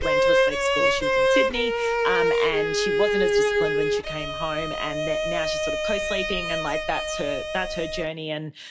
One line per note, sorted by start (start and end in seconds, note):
0.02 0.50 C5
0.50 1.00 C#5
1.00 1.50 C5
1.52 2.52 A#4
2.52 4.03 G#4
4.03 8.06 D#5